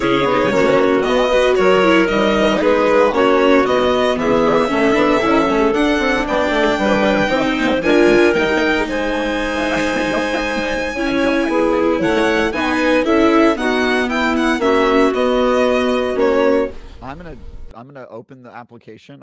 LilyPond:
<<
  \new Staff \with { instrumentName = "violin" } { \time 4/4 \tempo 4 = 115 cis''2 dis''4 cis''4 | dis''4 b'4 cis''4 dis''4 | e''2. fis''4 | g''2. gis''4 |
g''4 gis''2.~ | gis''2. fis''4 | gis''4 e''4 fis''4 g''8 fis''8 | e''4 dis''2 cis''4 | }
  \new Staff \with { instrumentName = "clarinet" } { \time 4/4 gis'4 fis'4. b'8 ais'4~ | ais'4 gis'4 fis'2 | gis'4 a'2. | d''4 b'4 c''4 ais'4~ |
ais'4 c''2.~ | c''4 cis''4 gis'4 cis''4 | b'4 a'4 fis'4 e'4 | fis'1 | }
  \new Staff \with { instrumentName = "viola" } { \time 4/4 e'8 dis'8 cis'4 b8 fis'4 e'8 | dis'2 cis'4 b4~ | b4 cis'8 d'8 e'8 cis'8 d'4~ | d'2 dis'4 f'4 |
dis'1~ | dis'4 e'2. | dis'4 e'4 b2 | cis'4 b2 cis'4 | }
  \new Staff \with { instrumentName = "bassoon" } { \time 4/4 cis'8 b8 ais4 b4 fis4 | g4 gis4 ais4 b4 | e4 a8 b8 cis'8 a8 d'8 c'8 | b8 a8 g4 c'4 d'4 |
dis'4 gis2.~ | gis4 cis'4 b4 a4 | b4 cis'4 dis'4 e'4 | ais4 b2 ais4 | }
>>